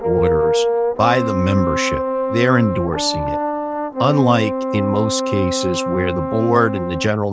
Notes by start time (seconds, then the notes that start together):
0.00 A#3
0.95 C4
2.94 D4
3.91 C4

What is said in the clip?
orders by the membership. They're endorsing it. Unlike in most cases where the board and the general